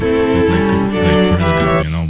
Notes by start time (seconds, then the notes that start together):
0.00 A3 C4 E4 A4
0.46 G3 C#4
0.89 F#3 D4 A4 D5
1.38 E3 G4 B4 E5
1.63 C#5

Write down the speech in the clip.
they play like really good, you know.